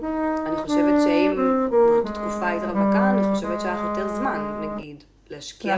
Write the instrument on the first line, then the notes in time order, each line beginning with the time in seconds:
bassoon
0.00 D#4
0.66 D4
1.35 C4
1.70 A#3
2.03 G#3
2.72 G3
3.42 G#3